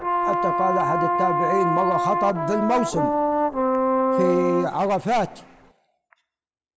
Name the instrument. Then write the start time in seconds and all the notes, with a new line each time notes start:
trombone
0.00 F4
2.34 E4
2.95 D4
3.52 C4